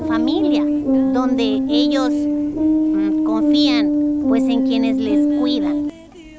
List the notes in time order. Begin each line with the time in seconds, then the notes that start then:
0.00 D#4
0.39 D4
0.85 C4
1.67 D4
2.55 D#4
3.39 D4
4.22 C4
5.07 D4